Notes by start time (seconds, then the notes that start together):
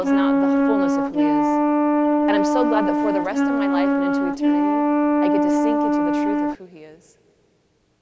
0.00 C#4
1.10 D4
3.26 C#4
4.35 D4